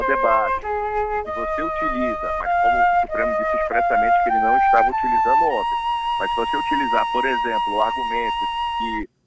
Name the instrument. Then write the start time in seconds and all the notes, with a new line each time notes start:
flute
0.00 C5
0.62 G#4
1.24 D#5
2.44 F5
3.08 D#5
3.70 F5
4.29 G5
4.91 A5
5.49 A#5